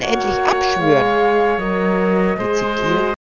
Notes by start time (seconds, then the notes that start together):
0.00 A#3 F#4 C#5 F#5
0.78 G#3 G#4 F5
1.57 F#3 A#4 D#5
2.36 G#3 G#4 C5
2.78 F#4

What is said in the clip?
endlich abschwören. Wir zitieren